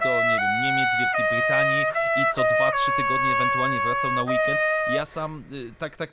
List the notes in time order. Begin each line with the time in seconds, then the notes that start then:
0.00 E5
0.38 F#5
1.14 D#5
1.94 E5
2.37 D#5
2.72 C#5
4.26 D#5